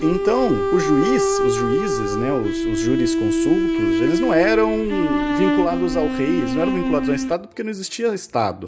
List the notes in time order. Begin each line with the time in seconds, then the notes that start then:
0.00 G4
2.43 E4
4.89 D4
5.68 C4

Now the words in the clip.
Então, o juiz, os juízes, né, os, os jurisconsultos, eles não eram vinculados ao rei, eles não eram vinculados ao Estado porque não existia Estado.